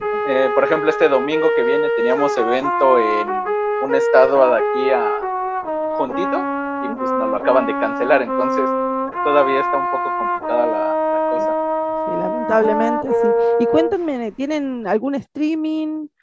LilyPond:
\new Staff \with { instrumentName = "trombone" } { \time 4/4 \tempo 4 = 138 gis'2. ais'4~ | ais'4 gis'8 fis'8 f'4. fis'8 | gis'4 ais'4 dis'8 gis'4. | fis'4 dis'4 cis'2 |
c'4 cis'2 c'4~ | c'4 f'2. | dis'1~ | dis'4 d'4 ais2 | }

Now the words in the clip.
Eh, por ejemplo, este domingo que viene teníamos evento en un estado de aquí a juntito y pues nos lo acaban de cancelar, entonces todavía está un poco complicada la, la cosa. Sí, lamentablemente sí. Y cuéntenme, ¿tienen algún streaming,